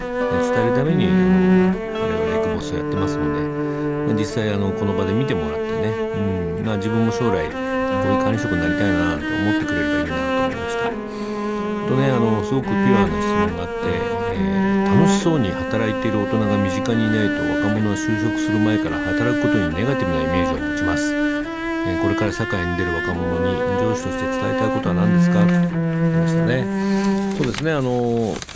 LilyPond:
\new Staff \with { instrumentName = "cello" } { \time 4/4 \tempo 4 = 70 b4 fis4 a4 d4~ | d4 a2~ a8. ais16~ | ais8. c'4 d'4 dis'8 d'8 c'16~ | c'16 ais8 gis2 g8 gis8 ais16~ |
ais8. g4 c'2 d'16~ | d'8. dis'4~ dis'16 d'4 c'4 | d'4 e'4 f'4 b4 | c'4 f4 e4 g4 | }